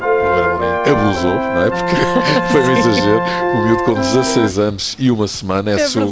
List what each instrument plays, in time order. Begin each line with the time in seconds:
0.00 tuba A3, trombone F4, horn C5, trumpet F5
0.57 tuba A#3, horn D5, trumpet G5
1.13 tuba C4, trombone E4, horn C5
1.70 tuba F3, trombone F4, trumpet A5
3.39 tuba F4
3.94 tuba C4, trombone E4, trumpet G5
4.24 horn A#4